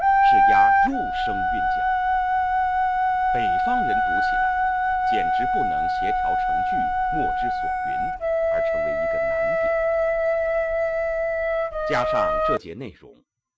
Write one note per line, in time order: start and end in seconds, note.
0.00 0.88 G5
0.91 8.19 F#5
8.19 11.71 E5
11.71 12.57 D#5